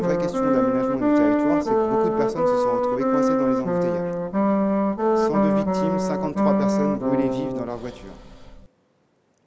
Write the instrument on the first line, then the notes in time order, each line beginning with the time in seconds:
bassoon
0.00 F3
0.31 C4
0.98 D4
1.65 A3
2.35 B3
2.98 C4
3.64 F3
4.32 G3
4.96 A3
5.32 G3
5.64 F#3
6.35 G3
6.98 C3